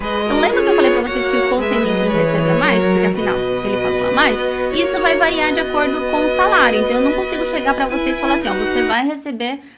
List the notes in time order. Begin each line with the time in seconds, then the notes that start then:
0.00 G#3 G#4 B4 D#5
0.26 F#4 A#4
0.50 C#4 F4 G#4 C#5
0.79 B3
1.04 A#3 F#4 C#5 F#5
1.57 G#3 G#4 B4 E5
1.83 F#3 D#5
2.08 E3 C#5
2.62 F#3 F#4 A#4
3.13 B2 B4 D#5
4.21 B3
4.69 A#3 C#5
5.26 B3 B4 D#5
7.89 E4 G#5
8.41 D#4 F#4 F#5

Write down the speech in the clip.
Então, lembra que eu falei para vocês que o Kosen Nenkin recebe a mais? Porque, afinal, ele pagou a mais? Isso vai variar de acordo com o salário. Então, eu não consigo chegar para vocês e falar assim, ó, você vai receber